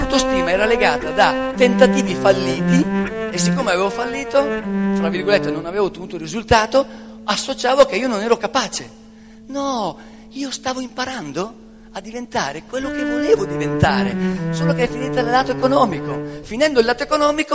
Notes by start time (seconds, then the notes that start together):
0.00 C4
0.50 B3
1.03 C4
1.54 G3
2.07 C3
2.57 F3
2.82 G3
3.07 A3
3.33 F3
3.61 A#3
4.37 A3
4.62 G3
5.14 D3
5.63 A3
12.82 D4
13.34 D3
13.84 G3
14.11 F#3
14.36 E3
14.86 D3
15.40 C#3
15.90 D3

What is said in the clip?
autostima era legata da tentativi falliti e siccome avevo fallito, fra virgolette non avevo ottenuto il risultato, associavo che io non ero capace. No, io stavo imparando a diventare quello che volevo diventare, solo che è finita il lato economico. Finendo il lato economico